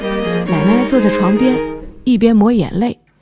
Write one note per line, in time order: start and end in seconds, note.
0.00 0.24 G3
0.00 0.46 A#3
0.00 0.24 G4
0.00 0.45 D#5
0.24 0.47 F3
0.24 0.46 G#4
0.46 0.91 G3
0.46 1.80 D#4
0.46 0.91 A#4
0.46 0.90 C#5
0.90 1.36 G#3
0.90 1.81 G#4
0.90 1.35 C5
1.35 1.82 D#3
1.35 1.79 A#4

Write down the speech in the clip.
奶奶坐在床边，一边抹眼泪，